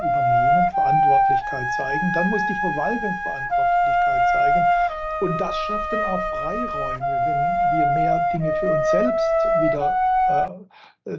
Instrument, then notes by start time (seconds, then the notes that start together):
flute
0.00 F5
0.72 G5
1.40 G#5
3.50 F5
4.88 D#5
6.99 F5
8.39 D#5
9.06 E5
9.78 F#5